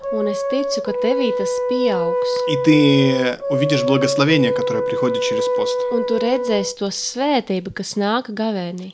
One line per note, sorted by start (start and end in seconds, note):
0.00 0.85 C#5
0.85 3.38 B4
3.39 4.23 C#5
4.26 6.80 B4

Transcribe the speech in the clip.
Un es ticu, ka tevī tas pieaugs. И ты увидишь благословение, которое приходит через пост. Un tu redzēsi to svētību, kas nāk gavēnī.